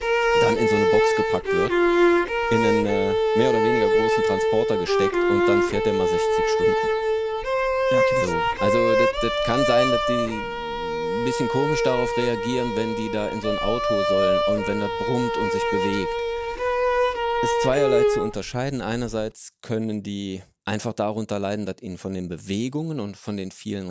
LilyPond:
\new Staff \with { instrumentName = "violin" } { \time 4/4 \tempo 4 = 105 ais'4 a'4. g'8 f'4 | ais'4 a'2.~ | a'8 g'8 f'4 a'2~ | a'4 c''4. ais'8 c''4 |
d''2 ais'2~ | ais'2.~ ais'8 d''8~ | d''4. ais'2~ ais'8~ | ais'4 b'4 ais'4 gis'4 | }